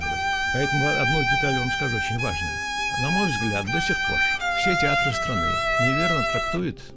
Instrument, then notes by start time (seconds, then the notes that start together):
violin
0.00 G5
2.18 G#5
3.66 G5
4.39 F5
5.12 E5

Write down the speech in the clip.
говорить. Поэтому одну деталь вам скажу, очень важную. На мой взгляд, до сих пор все театры страны неверно трактуют